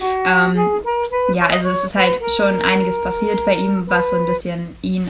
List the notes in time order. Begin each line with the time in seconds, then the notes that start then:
0.00 F#4
0.53 G#4
0.84 A#4
1.09 B4
1.38 C#5
1.50 D#5
1.62 C#5
1.95 B4
2.19 A#4
3.86 B4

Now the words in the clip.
Ähm, ja, also es ist halt schon einiges passiert bei ihm, was so ein bisschen ihn